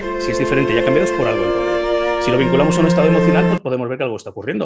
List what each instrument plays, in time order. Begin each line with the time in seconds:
0.00 cello A3, viola F4, violin C5
1.20 cello A#3, violin D5
1.81 violin A#4
2.39 cello F3, violin C5
2.98 viola D#4, violin A4